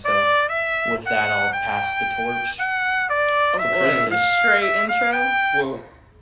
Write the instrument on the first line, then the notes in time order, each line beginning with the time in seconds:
trumpet
0.03 D5
0.48 E5
1.05 F#5
1.52 G5
2.58 F#5
3.09 D5
3.58 E5
4.10 F5
4.61 E5
4.88 F5
5.12 G5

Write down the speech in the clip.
So, with that, I'll pass the torch. A To what, Kristen. a straight intro. Well,